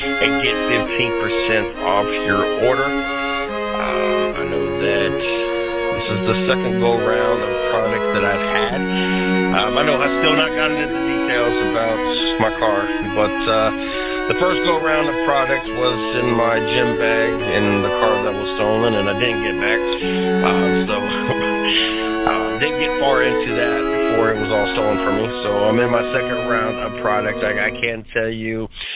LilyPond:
<<
  \new Staff \with { instrumentName = "violin" } { \time 4/4 \tempo 4 = 69 f''8 dis''8 cis''4 dis''4 f''4 | dis''4 cis''2. | dis''4 e''4 fis''4 dis''8 e''8 | fis''2 gis''2 |
fis''4 gis''4 a''2 | gis''8 a''8 gis''2 fis''4 | gis''4 fis''2 e''4 | fis''8 e''8 dis''2. | }
  \new Staff \with { instrumentName = "violin" } { \time 4/4 gis'4 ais'4 gis'4. cis''8 | c''4 gis'4 ais'2 | b'2 ais'4 fis'4 | b'2. cis''4~ |
cis''8 b'4. cis''4 a'4 | d''4 cis''4. b'8 a'4 | b'4 cis''4 b'8 a'8 gis'4 | fis'1 | }
  \new Staff \with { instrumentName = "viola" } { \time 4/4 cis'8 dis'8 f'4 dis'4 cis'8 gis'8~ | gis'8 fis'8 f'2 fis'4~ | fis'4 gis'4 cis'4 b8 cis'8 | dis'8 e'8 fis'8 dis'8 e'2 |
fis'4 e'2 fis'4~ | fis'2 f'4 cis'4 | b8 e'4. dis'4 e'4 | cis'4 b2 ais4 | }
  \new Staff \with { instrumentName = "cello" } { \time 4/4 cis'8 c'8 ais4 c'4 cis'4 | gis4 cis4 ais4 fis4 | b8 ais8 gis4 fis4 b4~ | b8 cis'8 dis'8 b8 e'8 dis'8 cis'4 |
dis'4 e'4 a4 d'8 cis'8 | b4 cis'2 fis4 | gis4 a4 b4 cis'4 | ais4 b4 b,2 | }
>>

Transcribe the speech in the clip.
and get 15% off your order. Um, I know that this is the second go round of products that I've had. Um, I know I've still not gotten into details about my car, but uh, the first go around of products was in my gym bag in the car that was stolen, and I didn't get back. Um, so um, didn't get far into that before it was all stolen from me. So I'm in my second round of product. I, I can tell you,